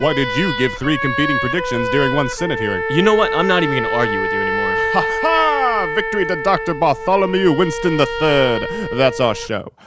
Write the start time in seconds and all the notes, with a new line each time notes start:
0.00 B4
0.82 C#5
1.56 B4
2.37 A4
7.11 A#4